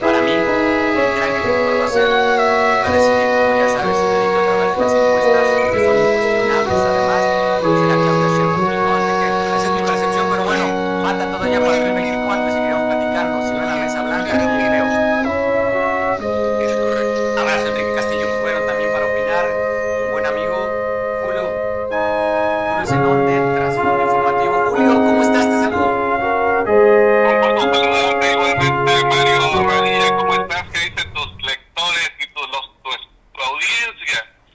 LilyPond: <<
  \new Staff \with { instrumentName = "trumpet" } { \time 4/4 \tempo 4 = 63 e''2 fis''8 e''8 dis''4 | cis''4 dis''4 e''4 dis''4 | cis''2. fis''4~ | fis''2. gis''4 |
e''4 dis''2.~ | dis''2. gis''4 | f''2 fis''4 f''4 | dis''4 f''2 cis''4 | }
  \new Staff \with { instrumentName = "horn" } { \time 4/4 b'4 cis''2 b'4 | ais'4 b'4. ais'8 b'4~ | b'4 ais'2. | b'2. dis''4 |
cis''4 c''2.~ | c''1 | gis'2.~ gis'8 ais'8 | c''4 cis''4 gis'4 ais'4 | }
  \new Staff \with { instrumentName = "trombone" } { \time 4/4 gis'2 fis'2~ | fis'2 e'4 fis'4 | gis'4 fis'2 cis'4 | dis'1 |
e'8 fis'8 gis'2.~ | gis'2. dis'4 | cis'4 f'4 dis'4 f'8 fis'8 | gis'2 f'4 fis'4 | }
  \new Staff \with { instrumentName = "tuba" } { \time 4/4 e'8 dis'8 cis'8 b8 ais4 b4 | fis4 b8 ais8 gis4 fis4 | e4 fis2. | b2. c'4 |
cis'4 gis2.~ | gis1 | cis4 cis'4 c'4 cis'4 | gis4 cis'4 cis4 fis4 | }
>>